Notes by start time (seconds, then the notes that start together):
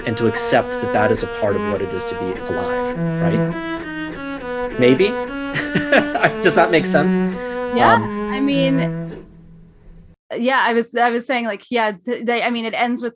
0.00 A#3
0.57 B3
1.20 A#3
1.48 G#3
1.76 A#3
2.39 B3
2.95 E3
3.52 E4
3.83 D#4
4.15 C#4
4.41 B3
4.72 A3
4.99 B3
5.28 C#4
5.57 D4
6.16 A3
6.78 F#3
7.32 B3
7.92 G#3
8.51 E3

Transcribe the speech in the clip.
And to accept that that is a part of what it is to be alive, right? Maybe. Does that make sense? yeah Um, I mean, yeah, I was I was saying like, yeah, th- they I mean it ends with